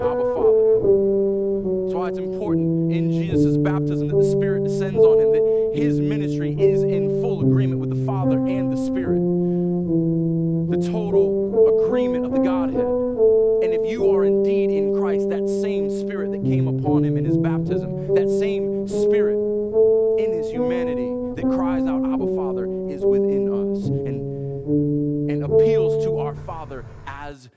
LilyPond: \new Staff \with { instrumentName = "tuba" } { \time 4/4 \tempo 4 = 73 b8 a8 g4 fis4 e4 | d4 g4 a4 d4 | g4 c4 c'4 f4 | e4 f8 g8 a8 b8 c'8 b8 |
a4 g2. | c8 d8 e8 fis8 g4 gis4 | a4 b4 c'4 fis4 | g4 cis4 d4 a4 | }